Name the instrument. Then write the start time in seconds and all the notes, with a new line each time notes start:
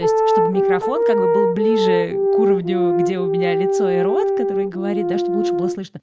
horn
0.00 A4
0.53 G4
0.80 A4
0.92 A#4
1.55 A4
2.09 G4
2.63 F4
3.14 G4
4.73 F4